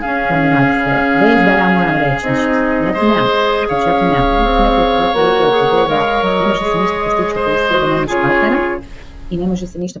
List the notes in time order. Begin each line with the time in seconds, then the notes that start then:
0.00 C#4 G#4 F5
0.75 C#3
2.21 C4 D#4 D#5
2.93 G#3 G#4 C5
3.68 C#4 C#5 F5
4.43 C4
5.13 A#3 F#4 F#5
5.50 G#4
5.86 G#3 A#4 F5
6.21 F#3 D#5
6.59 G#3 G#4
7.35 C5
7.70 F#4
8.07 C#3 F4 G#4 C#5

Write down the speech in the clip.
da mi radi sve, bez da ja moram reći. Znači, ja to nemam. Znači ja to nemam. Imam tu nekoliko zapravo odgovora koji je bilo da ne može se ništa postići ako u sebe nemaš partnera i ne može se ništa